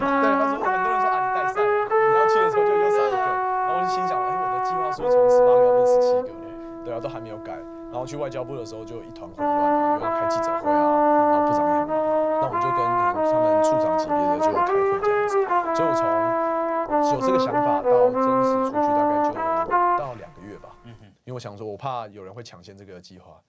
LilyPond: \new Staff \with { instrumentName = "trombone" } { \time 4/4 \tempo 4 = 96 cis'4 fis'4. gis'8 a'4 | gis'4 fis'2. | b2 e'2~ | e'2. d'4 |
e'4 d'2 dis'4 | f'4 dis'4. d'8 dis'16 f'16 g'8 | gis'8 g'16 f'16 e'2 d'8 c'8 | d'8 b8 c'4 d'4 e'8 f'8 | }